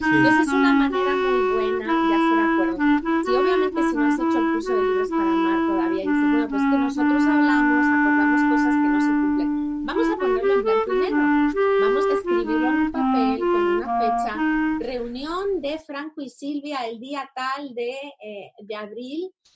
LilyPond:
\new Staff \with { instrumentName = "clarinet" } { \time 4/4 \tempo 4 = 130 dis'4 cis'4 fis'2 | e'2 d'8 e'8 fis'4 | e'8 d'8 e'4 fis'4 e'4~ | e'4 d'4 cis'4 d'4~ |
d'1~ | d'4. e'8 fis'8 g'8 a'8 fis'8 | d'4 g'4. f'8 dis'4 | c'4 f'4 ais4 dis'4 | }